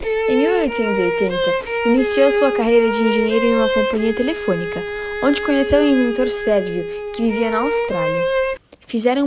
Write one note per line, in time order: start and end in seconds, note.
0.02 0.66 A4
0.66 1.29 A#4
1.29 1.62 C5
1.65 1.98 A#4
1.98 2.63 G#4
2.66 3.29 A#4
3.29 3.95 C5
3.97 7.26 G#4
7.29 7.89 A#4
7.89 8.55 C5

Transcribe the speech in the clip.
Em 1880, iniciou sua carreira de engenheiro em uma companhia telefônica, onde conheceu o inventor Sérvio, que vivia na Austrália fizeram